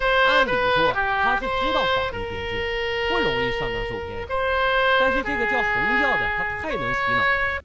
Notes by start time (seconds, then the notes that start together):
0.00 C5
0.46 B4
0.94 G4
1.41 C5
2.12 A#4
4.29 C5
5.23 G#4
6.69 C#5